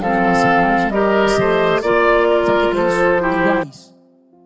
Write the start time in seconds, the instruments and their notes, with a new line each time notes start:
0.00 bassoon F3, clarinet C4, oboe A4, flute F5
0.89 bassoon G3, clarinet G4, oboe A#4, flute D#5
1.39 bassoon A3, oboe C5
1.81 bassoon A#3, clarinet F4, oboe D5, flute D5
2.30 oboe A#4
2.73 bassoon F3, oboe A4, flute C5
3.19 clarinet E4, oboe G4